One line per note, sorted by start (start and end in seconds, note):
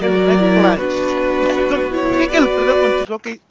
0.00 0.75 F#3
0.00 0.39 F#4
0.00 0.77 A#4
0.00 0.77 D5
0.39 0.78 E4
0.75 3.05 B3
0.75 1.91 D4
0.75 2.28 F#4
0.75 1.92 B4
1.91 2.29 E4
1.91 2.28 C#5
2.28 3.05 F#4
2.28 3.05 B4
2.28 3.05 D5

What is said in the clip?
Ele não é clutch. O que, é que ele perdeu contra o